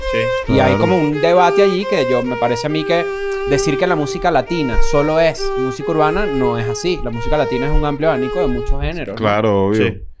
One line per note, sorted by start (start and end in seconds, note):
0.00 0.44 C5
0.45 1.12 A#4
1.13 1.35 G#4
1.35 1.79 G4
1.81 2.24 C5
2.24 2.68 A#4
2.68 4.45 G4
4.45 5.34 A#4
5.37 5.79 G4
5.79 7.12 G#4
7.12 7.98 A#4
7.98 8.87 G#4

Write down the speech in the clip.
Sí. Y hay como un debate allí que yo me parece a mí que decir que la música latina solo es música urbana no es así. La música latina es un amplio abanico de muchos géneros. ¿no? Claro, obvio. Sí.